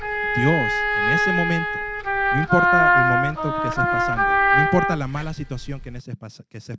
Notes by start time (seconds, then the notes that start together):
0.00 G#4
2.04 G4
2.48 F4
3.35 D#4
3.75 F4
4.16 G4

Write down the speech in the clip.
Dios en ese momento no importa el momento que estés pasando, no importa la mala situación que, que estés